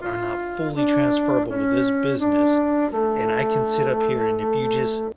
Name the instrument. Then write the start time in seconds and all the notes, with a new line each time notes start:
bassoon
0.00 F4
0.74 D4
1.48 C#4
2.19 D4
2.91 A3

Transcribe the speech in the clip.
are not fully transferable to this business and I can sit up here and if you just